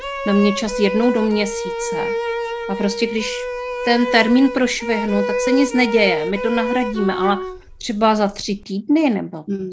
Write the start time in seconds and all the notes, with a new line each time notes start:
0.00 C#5
0.66 B4
1.29 A#4
3.17 B4
4.78 A#4
5.08 B4
5.69 A#4
6.34 B4
6.94 F#4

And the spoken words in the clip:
na mě čas jednou do měsíce a prostě když ten termín prošvihnu, tak se nic neděje, my to nahradíme, ale třeba za tři týdny nebo hmm.